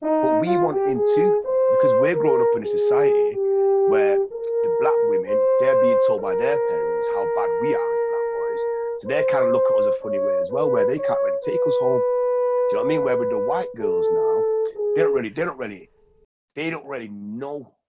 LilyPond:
\new Staff \with { instrumentName = "horn" } { \time 4/4 \tempo 4 = 126 dis'4 f'8 g'8 gis'4 c''4~ | c''8 ais'4 gis'4. g'4~ | g'4 ais'2 c''4~ | c''4 ais'2.~ |
ais'2. c''4~ | c''4 cis''4 b'4 cis''4 | b'1~ | b'4 a'2 gis'4 | }